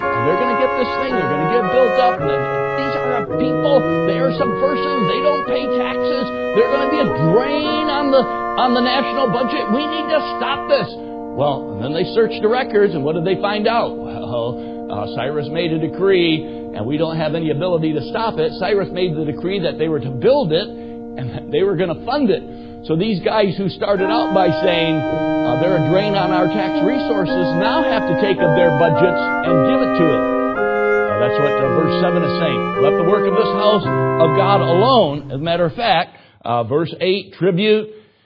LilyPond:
<<
  \new Staff \with { instrumentName = "trumpet" } { \time 4/4 \tempo 4 = 55 cis''4. dis''8 e''4 dis''4 | cis''4 dis''2 d''4~ | d''2 f''2~ | f''1~ |
f''1~ | f''2 g''2~ | g''4 gis''4 g''8 f''8 dis''4 | f''8 dis''8 d''2 c''4 | }
  \new Staff \with { instrumentName = "horn" } { \time 4/4 gis'4 ais'8 c''8 cis''4 b'4 | ais'4 b'4 gis'4 ais'4~ | ais'1~ | ais'1~ |
ais'1~ | ais'1~ | ais'4 c''4 d''4 c''8 b'8 | c''2 b'4 g'4 | }
  \new Staff \with { instrumentName = "trombone" } { \time 4/4 f'4 fis'4 gis'4 fis'4~ | fis'2 f'8 dis'8 f'4~ | f'2 d'2~ | d'1~ |
d'1~ | d'2 dis'2~ | dis'2 d'4 g'4 | gis'2 g'8 f'8 e'4 | }
  \new Staff \with { instrumentName = "tuba" } { \time 4/4 cis'4 fis4 cis4 dis8 e8 | fis4 b2 ais4~ | ais1~ | ais1~ |
ais1~ | ais2 dis'4 dis4 | dis'8 d'8 c'4 b4 c'4 | gis4 f4 g4 c4 | }
>>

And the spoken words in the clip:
Uh, they're going to get this thing. They're going to get built up. And these are a people. They are subversive. They don't pay taxes. They're going to be a drain on the on the national budget. We need to stop this. Well, and then they searched the records, and what did they find out? Well, uh, Cyrus made a decree, and we don't have any ability to stop it. Cyrus made the decree that they were to build it, and they were going to fund it. So these guys who started out by saying, uh, they're a drain on our tax resources, now have to take of their budgets and give it to them. Uh, that's what uh, verse 7 is saying. Let the work of this house of God alone, as a matter of fact, uh, verse 8, tribute,